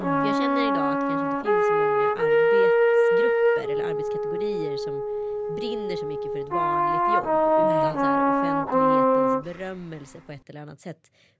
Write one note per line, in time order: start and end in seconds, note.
0.00 1.44 C#4
1.44 2.17 G#4
2.18 3.62 A#4
3.62 6.50 G#4
6.50 7.22 F4
7.23 7.94 D#4
7.94 8.66 C#4
8.70 9.42 C4